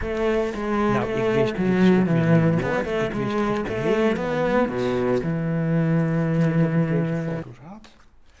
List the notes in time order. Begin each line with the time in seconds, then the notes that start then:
0.01 A3
0.54 G#3
1.02 A3
1.57 F#3
2.06 E3
2.62 B3
2.84 A3
3.12 G#3
3.68 A3
4.16 B3
4.68 B2
5.23 E3